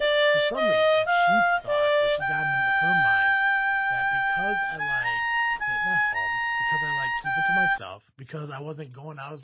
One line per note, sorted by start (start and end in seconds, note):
0.00 0.54 D5
0.55 1.05 D#5
1.05 1.60 F5
1.66 2.19 D5
2.19 4.78 G5
4.78 5.03 G#5
5.03 5.58 A#5
5.59 6.13 G#5
6.13 7.22 A#5
7.23 7.78 G5